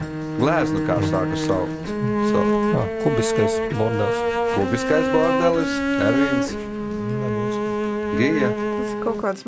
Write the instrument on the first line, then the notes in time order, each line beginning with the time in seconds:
cello
0.00 D#3
1.86 G#3
2.78 A3
3.72 A#3
4.62 C4
5.54 C#4
6.50 G#3